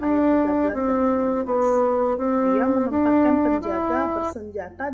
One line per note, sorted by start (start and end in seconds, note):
0.00 0.72 D4
0.73 1.45 C4
1.45 2.17 B3
2.17 2.89 C4
2.89 3.61 D4
3.61 4.33 E4